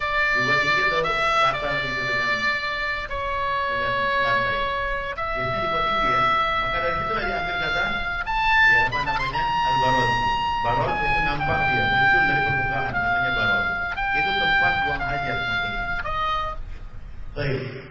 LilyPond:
\new Staff \with { instrumentName = "oboe" } { \time 4/4 \tempo 4 = 116 d''2 e''4 d''4~ | d''2 cis''2~ | cis''2 e''2~ | e''2 f''2 |
a''4~ a''16 b''16 a''16 c'''16 ais''2~ | ais''4 gis''4 g''2~ | g''4 f''2 g''4~ | g''4 f''2 dis''4 | }